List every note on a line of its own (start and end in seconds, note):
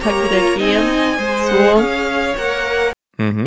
0.00 0.60 A#3
0.00 0.30 G4
0.00 0.58 C#5
0.00 0.59 A#5
0.31 0.58 F4
0.58 1.18 C4
0.58 1.17 D#4
0.58 1.16 D#5
0.58 1.45 G#5
1.16 1.76 G#3
1.16 2.35 G#4
1.16 1.75 C5
1.45 1.74 F#5
1.76 2.35 C#4
1.76 2.93 C#5
1.76 2.36 F5
2.37 2.93 A#3
2.37 2.93 A#4
2.37 2.93 F#5